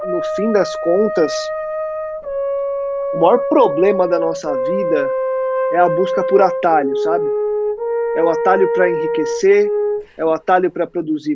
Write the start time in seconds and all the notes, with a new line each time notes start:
0.00 D#5
2.23 C#5
4.44 C5
6.68 G#4
7.77 A#4
9.46 G#4